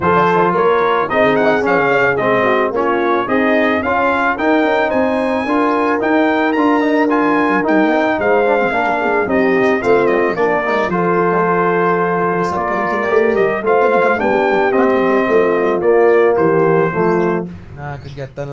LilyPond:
<<
  \new Staff \with { instrumentName = "trumpet" } { \time 4/4 \tempo 4 = 110 c''4 cis''4 dis''8 fis''8 f''4 | dis''4 cis''4 dis''4 f''4 | g''4 gis''2 g''4 | ais''4 gis''4 g''4 f''4~ |
f''4 dis''4 f''8 dis''8 d''4 | c''2. d''4~ | d''8 dis''8 f''4 g''4 dis''4~ | dis''4 d''4 c''2 | }
  \new Staff \with { instrumentName = "horn" } { \time 4/4 a'4 ais'4 gis'2~ | gis'8 fis'8 f'4 dis'4 cis'4 | ais'4 c''4 ais'2~ | ais'2. c''4 |
ais'8 gis'8 g'4 f'4 ais'4 | a'2. ais'4~ | ais'4 c''4 g'2 | f'2 g'4 f'4 | }
  \new Staff \with { instrumentName = "trombone" } { \time 4/4 f'2 dis'4 cis'4 | c'4 cis'4 gis'4 f'4 | dis'2 f'4 dis'4 | f'8 dis'8 f'4 dis'4. d'16 c'16 |
d'4 dis'4 c'4 d'8 dis'8 | f'1 | g'4 f'4 d'4 c'4~ | c'4 ais2 a4 | }
  \new Staff \with { instrumentName = "tuba" } { \time 4/4 f4 ais4 c'4 cis'4 | gis4 ais4 c'4 cis'4 | dis'8 cis'8 c'4 d'4 dis'4 | d'2 dis'4 gis4 |
ais4 c'4 a4 ais4 | f2. ais4 | a8 g8 a4 b4 c'4 | a4 ais4 e4 f4 | }
>>